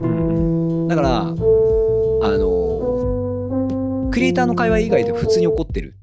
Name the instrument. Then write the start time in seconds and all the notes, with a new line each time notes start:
tuba
0.00 E3
1.39 A3
2.80 B3
3.49 C4
4.18 F3
4.89 A#3
5.24 A3